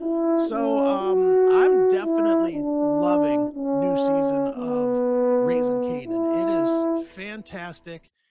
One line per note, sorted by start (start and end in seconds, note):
0.00 0.50 E4
0.51 1.00 C#4
1.00 2.01 F#4
2.01 2.51 E4
2.53 3.54 D4
3.54 4.54 C#4
4.54 6.05 B3
6.05 7.06 E4